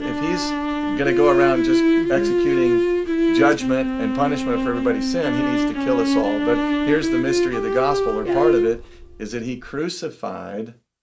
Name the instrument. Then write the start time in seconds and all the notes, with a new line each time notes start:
viola
0.00 D4
1.04 F4
1.54 E4
2.04 F4
3.06 E4
3.58 C4
5.22 D4
5.74 C#4
6.23 D4
7.00 E4
7.25 F4
7.51 G4
8.25 F4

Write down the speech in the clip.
If he's going to go around just executing judgment and punishment for everybody's sin, he needs to kill us all. But here's the mystery of the gospel or Yeah. part of it is that he crucified